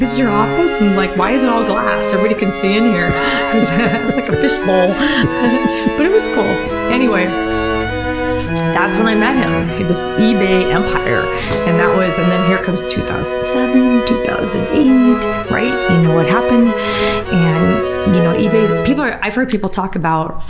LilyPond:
<<
  \new Staff \with { instrumentName = "violin" } { \time 4/4 \tempo 4 = 101 f''2 dis''2 | f''2.~ f''16 fis''8 gis''16~ | gis''16 a''2 fis''4 e''8 fis''16~ | fis''2~ fis''16 gis''4.~ gis''16~ |
gis''16 fis''2. e''8.~ | e''4~ e''16 dis''2~ dis''8.~ | dis''4 e''4 fis''4 dis''4 | e''4 fis''8 e''8 dis''4 e''4 | }
  \new Staff \with { instrumentName = "violin" } { \time 4/4 gis'2. c''4 | cis''2.~ cis''16 a'8 b'16~ | b'16 cis''2 b'4.~ b'16~ | b'16 cis''4 b'2~ b'8 cis''16~ |
cis''16 dis''2 cis''4 b'8.~ | b'16 cis''4 b'2~ b'8.~ | b'2 cis''4 b'4~ | b'4 cis''4. b'4. | }
  \new Staff \with { instrumentName = "viola" } { \time 4/4 cis'2 dis'4 gis'4~ | gis'2.~ gis'16 fis'8.~ | fis'16 e'2 dis'4 e'8.~ | e'4~ e'16 dis'4 e'4.~ e'16~ |
e'16 fis'2. gis'8.~ | gis'16 fis'2.~ fis'8.~ | fis'4 gis'4 fis'2 | gis'4 fis'4. gis'16 a'16 gis'4 | }
  \new Staff \with { instrumentName = "cello" } { \time 4/4 cis4 cis'4 c'4 gis4 | cis'2.~ cis'16 d'8.~ | d'16 cis'8 b8 a2 gis8.~ | gis16 a4 b4 e8 fis8 gis8 e16~ |
e16 b2~ b16 ais8. gis8.~ | gis16 ais4 b2~ b8. | ais4 gis4 ais4 b4 | gis4 ais4 b4 e4 | }
>>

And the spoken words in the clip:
this is your office and like why is it all glass everybody can see in here it was, it was like a fishbowl but it was cool anyway that's when I met him, this eBay empire. And that was, and then here comes 2007, 2008, right? You know what happened. And, you know, eBay, people are, I've heard people talk about